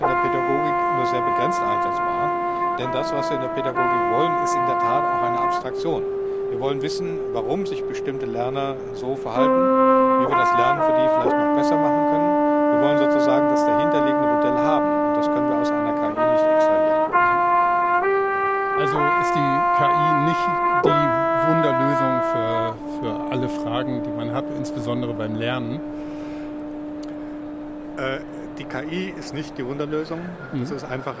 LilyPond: \new Staff \with { instrumentName = "trombone" } { \time 4/4 \tempo 4 = 64 f'2. e'4 | f'2 g'2~ | g'2 c'4 f'8 dis'8 | d'1~ |
d'4~ d'16 dis'4 f'4 g'8.~ | g'16 f'2 e'4.~ e'16~ | e'16 d'2.~ d'8.~ | d'1 | }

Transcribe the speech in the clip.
in der Pädagogik nur sehr begrenzt einsetzbar. Denn das, was wir in der Pädagogik wollen, ist in der Tat auch eine Abstraktion. Wir wollen wissen, warum sich bestimmte Lerner so verhalten, wie wir das Lernen für die vielleicht noch besser machen können. Wir wollen sozusagen das dahinterliegende Modell haben und das können wir aus einer KI nicht extrahieren. Also ist die KI nicht die Wunderlösung für, für alle Fragen, die man hat, insbesondere beim Lernen? Äh, die KI ist nicht die Wunderlösung. Mhm. Es ist einfach